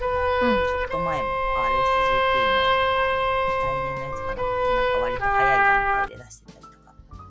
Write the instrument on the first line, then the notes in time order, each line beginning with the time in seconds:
oboe
0.00 B4
0.89 C5
4.37 B4
5.19 G4